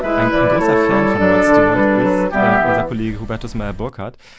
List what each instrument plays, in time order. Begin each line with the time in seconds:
0.00 bassoon G#3, clarinet E4, oboe B4, flute E5
0.31 bassoon E3, flute D5
0.59 bassoon A3, oboe A4, flute C#5
0.88 bassoon G3
1.16 bassoon F#3, clarinet D4, flute D5
1.45 bassoon D3
1.74 bassoon G3, flute B4
2.02 bassoon F#3
2.30 bassoon G3, clarinet B3, oboe G4, flute E5
2.61 bassoon E3